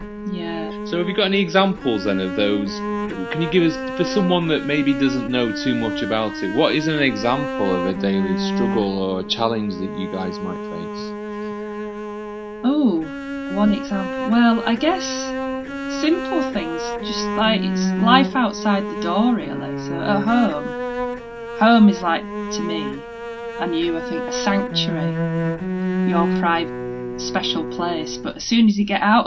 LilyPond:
\new Staff \with { instrumentName = "cello" } { \time 4/4 \tempo 4 = 68 gis2 cis'4 gis8 ais8 | c'4 cis'4 d'4 dis'4 | c'4 g4 gis2~ | gis2~ gis8. cis'4 c'16~ |
c'16 ais8 c'4 cis'8 c'8 ais8 gis8 fis16~ | fis8. gis4~ gis16 cis4 cis'16 b8. | ais4 gis4 ais4 b4 | e4 fis4 b,2 | }